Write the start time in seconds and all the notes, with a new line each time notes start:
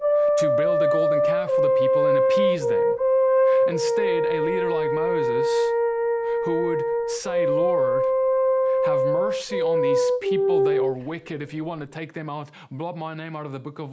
0.00 D5
1.46 C5
2.60 A#4
2.97 C5
3.70 A#4
7.24 C5
9.49 B4
10.21 G4